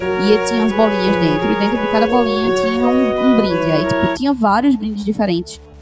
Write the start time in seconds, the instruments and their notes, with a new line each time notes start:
0.00 tuba F#3, horn F#4, violin A#4, clarinet C#5
0.69 horn G#4, violin B4
1.05 tuba F3
1.40 tuba F#3, violin A#4
1.73 tuba G#3, violin B4
2.07 tuba A#3, horn F#4, violin C#5
2.45 tuba F#3
2.80 tuba B3, clarinet D#5
3.16 violin B4
3.48 tuba F#3, horn E4, clarinet C#5
3.83 violin A#4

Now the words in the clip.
E tinha as bolinhas dentro, e dentro de cada bolinha tinha um, um brinde. Aí, tipo, tinha vários brindes diferentes.